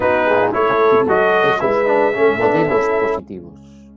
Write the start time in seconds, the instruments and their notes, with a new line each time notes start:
0.00 tuba B3, trombone D#4, horn F#4, trumpet B4
0.26 horn G#4
0.52 tuba A3, trombone E4, horn A4, trumpet C#5
1.06 tuba F#3, trombone F#4, trumpet D#5
1.59 tuba G#3, trombone E4, horn B4, trumpet E5
1.86 trombone D4
2.13 tuba A3, trombone C#4, horn A4
2.39 tuba B3, trombone D4
2.69 tuba C#4, trombone E4